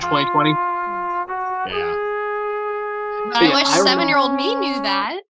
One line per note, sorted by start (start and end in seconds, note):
0.01 1.28 F4
1.28 1.70 F#4
1.71 3.38 G#4
3.38 5.05 C#4